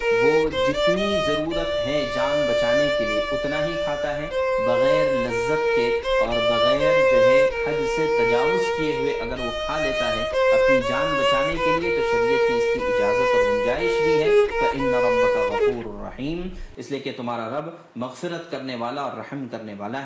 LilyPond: \new Staff \with { instrumentName = "violin" } { \time 4/4 \tempo 4 = 122 ais'4 c''8 d''8 dis''4 d''4~ | d''1~ | d''8. c''2 ais'4~ ais'16~ | ais'16 c''8 d''4 c''4. ais'8.~ |
ais'2. dis''4~ | dis''4 c''4 cis''4. b'8 | ais'2 b'2 | ais'4 gis'8 ais'8 b'4. ais'16 gis'16 | }